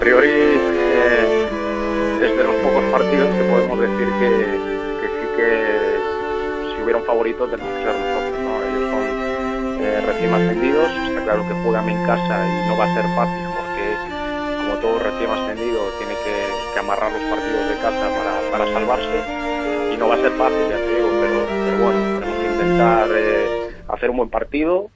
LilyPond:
<<
  \new Staff \with { instrumentName = "violin" } { \time 4/4 \tempo 4 = 81 d''2. c''4 | d''8 c''8 b'4 a'2~ | a'2~ a'16 f''4 e''8.~ | e''4~ e''16 f''4 g''4 a''8.~ |
a''1~ | a''4 ais''2 g''4~ | g''4 f''2 dis''4 | d''4 e''4 f''4 d''4 | }
  \new Staff \with { instrumentName = "violin" } { \time 4/4 a'4 gis'8 a'8 b'4 a'4~ | a'4 g'2 fis'4~ | fis'2~ fis'16 g'4.~ g'16~ | g'4~ g'16 a'4 ais'8 c''4~ c''16~ |
c''2. d''4 | dis''4 d''2 ais'4 | c''2 ais'8 gis'8 g'8 a'8 | ais'2 c''4. ais'8 | }
  \new Staff \with { instrumentName = "viola" } { \time 4/4 f'2 e'2 | d'1~ | d'2.~ d'16 c'8.~ | c'4.~ c'16 f'4 e'8 f'8.~ |
f'1~ | f'2. dis'4~ | dis'2 d'4 dis'4 | f'4 g'4 f'2 | }
  \new Staff \with { instrumentName = "cello" } { \time 4/4 d'8 c'8 b8 a8 gis4 a8 g8 | fis4 g4 d'2~ | d'2~ d'16 b4 c'8.~ | c'4~ c'16 a8 f8 c'4 f8.~ |
f2~ f16 f'8. d'4 | c'4 ais2 dis'8 d'8 | c'8 ais8 gis8 a8 ais4 c'4 | ais8 gis8 g4 a8 f8 ais4 | }
>>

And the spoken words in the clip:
priori eh, es de los pocos partidos que podemos decir que, que sí que si hubiera un favorito tenemos que ser nosotros, ¿no? Ellos son eh, recién ascendidos, está claro que juegan en casa y no va a ser fácil porque como todo recién ascendido tiene que, que amarrar los partidos de casa para, para salvarse y no va a ser fácil, ya te digo, pero, pero bueno, tenemos que intentar eh, hacer un buen partido,